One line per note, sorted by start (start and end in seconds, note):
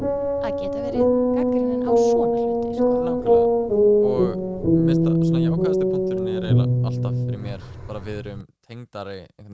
0.00 0.92 C#4
0.94 1.86 B3
1.86 2.77 A#3
2.77 3.23 B3
3.25 3.68 A#3
3.68 4.15 G#3
4.16 4.62 F#3
4.63 5.56 E3
5.56 6.48 F#3
6.48 7.41 B2